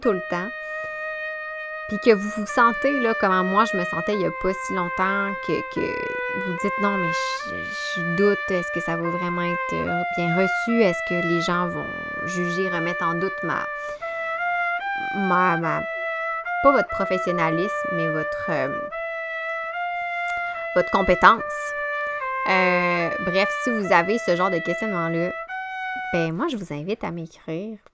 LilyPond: \new Staff \with { instrumentName = "trumpet" } { \time 4/4 \tempo 4 = 73 dis''2. d''4 | dis''4 c''2 b'4 | c''4 d''2 c''4 | f''4 e''4 d''2~ |
d''4 e''8 f''8 g''4 e''4 | f''8 e''8 d''2 e''4 | f''4 e''4 d''4 c''4 | d''4 e''2 fis''4 | }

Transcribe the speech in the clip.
tout le temps, puis que vous vous sentez, là, comme moi je me sentais il n'y a pas si longtemps, que, vous dites non, mais je, doute, est-ce que ça va vraiment être euh, bien reçu? Est-ce que les gens vont juger, remettre en doute ma. ma, ma pas votre professionnalisme, mais votre. Euh, votre compétence? Euh, bref, si vous avez ce genre de questionnement-là, ben moi je vous invite à m'écrire.